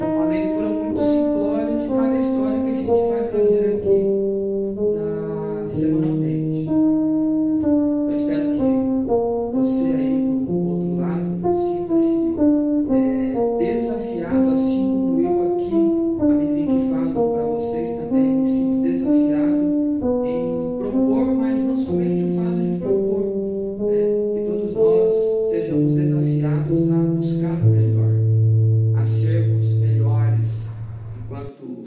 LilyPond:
\new Staff \with { instrumentName = "tuba" } { \time 4/4 \tempo 4 = 63 dis'4 d'4 c'4 ais8 gis8 | g4 gis4 dis4 dis'4 | d'4 c'8 ais8 c'4 f4 | f'8 e'8 d'8 c'8 ais4 c'4 |
f'8 e'8 d'8 c'8 ais4 c'4 | d'4 b4 c'4 f4 | g4 gis4 a4 d4 | e4 a,2. | }